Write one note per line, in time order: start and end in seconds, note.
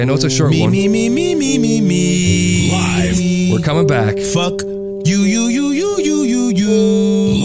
0.01 0.75 C3
0.75 1.44 G3
1.44 2.19 D3
2.24 2.95 G2
2.95 3.69 F#3
3.73 5.19 G3
5.19 5.91 F#3
5.91 6.65 G3
6.65 7.39 A3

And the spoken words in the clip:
I know it's a short Me, one. me, me, me, me, me, me. Live. We're coming back. Fuck you, you, you, you, you, you, you.